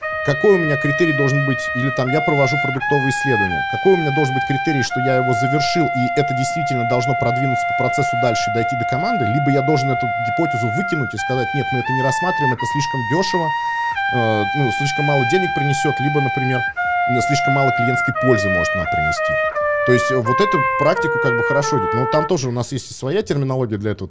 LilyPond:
\new Staff \with { instrumentName = "trumpet" } { \time 4/4 \tempo 4 = 86 dis''2. f''4 | gis''4 g''2 f''4~ | f''1~ | f''1 |
g''4 a''4 ais''2 | g''1 | f''2 dis''4 f''8 dis''8 | d''4 c''4 ais'4 a'4 | }